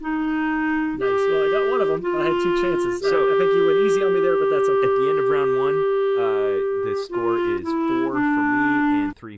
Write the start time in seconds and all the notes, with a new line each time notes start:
0.00 D#4
0.98 G4
2.01 F4
3.00 G4
7.09 F4
7.61 E4
8.10 D4